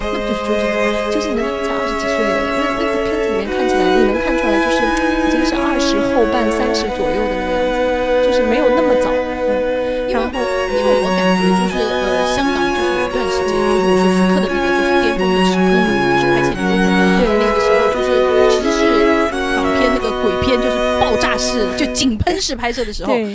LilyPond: <<
  \new Staff \with { instrumentName = "violin" } { \time 4/4 \tempo 4 = 87 dis''2 e''2~ | e''4 fis''4 gis''2~ | gis''4 fis''2.~ | fis''2. ais''4~ |
ais''4 gis''2 ais''4~ | ais''4 gis''4 ais''8 gis''4. | fis''4 e''4 dis''4 e''4 | fis''8 e''8 dis''2. | }
  \new Staff \with { instrumentName = "violin" } { \time 4/4 c''2 cis''2~ | cis''4 b'2. | cis''2 b'2~ | b'2. cis''8 b'8 |
cis''8 ais'8 dis''4 cis''2~ | cis''2.~ cis''8 b'8 | ais'4 b'4. a'8 gis'4 | fis'1 | }
  \new Staff \with { instrumentName = "viola" } { \time 4/4 gis'1 | a'4 fis'4 e'2~ | e'2 dis'2~ | dis'2. fis'4~ |
fis'2 f'4 fis'4~ | fis'4 f'4 fis'4 f'4 | cis'4 gis'4 fis'4 e'4 | cis'4 b2. | }
  \new Staff \with { instrumentName = "cello" } { \time 4/4 gis2 cis'2~ | cis'4 dis'4 e'4 dis'4 | cis'4 a4 b2~ | b2. ais8 gis8 |
fis4 b4 cis'8 b8 ais8 gis8 | fis4 cis'4 fis4 cis4 | fis4 gis8 ais8 b4 cis'4 | ais4 b2. | }
>>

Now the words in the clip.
那不就是九几年吗？九几年他们才二十几岁，哎那那个片子里面看起来，你能看出来就是已经是二十后半三十左右的那个样子了，就是没有那么早。嗯，因为因为我感觉就是呃，香港就是有一段时间，就是我说徐克的那个就是巅峰的时刻啊，嗯就是拍《倩女幽魂》呐，对那个的时候，就是其实是港片那个鬼片就是爆炸式就井喷式拍摄的时候，